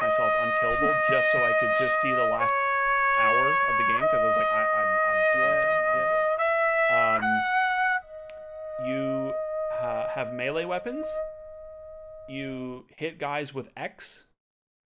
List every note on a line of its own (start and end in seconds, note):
0.00 2.39 D#5
2.39 3.99 C#5
4.00 6.37 D#5
6.37 7.17 E5
7.21 8.01 F#5
8.01 12.80 D#5